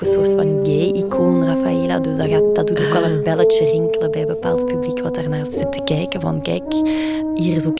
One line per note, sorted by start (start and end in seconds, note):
0.02 1.11 G3
1.11 2.22 C4
2.23 3.33 G#3
3.33 4.41 A3
4.41 5.53 B3
5.56 6.66 C#4
6.66 7.77 D#4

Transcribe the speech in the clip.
een soort van gay-icoon, Raffaella. Dus dat, gaat, dat doet ook wel een belletje rinkelen bij een bepaald publiek wat daarnaar zit te kijken. Van kijk, hier is ook